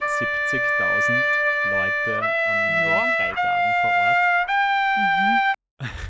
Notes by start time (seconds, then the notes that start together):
0.01 D5
2.21 E5
3.35 F5
4.47 G5